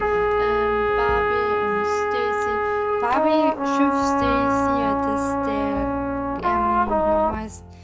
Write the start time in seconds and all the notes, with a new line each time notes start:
0.00 G#4
3.14 D#4
3.56 C#4
6.42 F4
6.89 D#4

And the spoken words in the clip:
Ähm, Barbie und Stacy Barbie schimpft Stacy, dass der ähm, nochmals